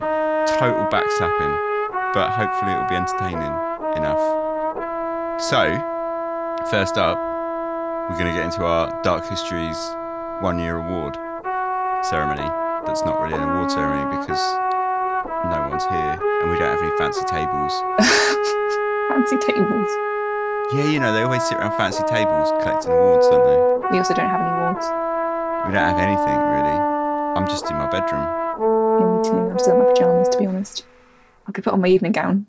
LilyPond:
\new Staff \with { instrumentName = "trombone" } { \time 4/4 \tempo 4 = 63 dis'4 gis'4 fis'4. e'8 | dis'4 e'2.~ | e'1 | fis'4 e'8 dis'8 cis'4 fis'4 |
e'8 fis'8 gis'4 fis'4 gis'4~ | gis'2 e'4 dis'4 | b4 fis'4 e'4 d'4~ | d'4 e'4 a4 b4 | }